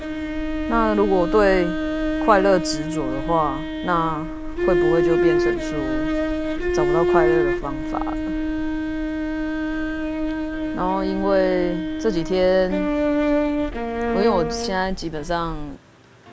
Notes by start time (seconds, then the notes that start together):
0.00 D#4
4.56 F4
5.57 D#4
6.60 F4
7.60 D#4
12.70 D4
13.73 A#3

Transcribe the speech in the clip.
那如果对快乐执着的话，那会不会就变成说找不到快乐的方法了？然后因为这几天，因为我现在基本上。